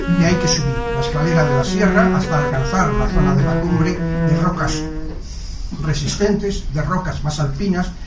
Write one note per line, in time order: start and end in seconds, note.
0.00 0.28 C#4
0.28 0.56 B3
0.57 1.12 A#3
1.12 1.66 B3
1.66 2.22 F#3
2.26 2.54 B3
2.55 2.81 A#3
2.81 3.09 G#3
3.10 3.38 F#3
3.41 3.66 E3
3.66 3.94 D#3
3.97 4.52 E3
4.52 5.09 D#3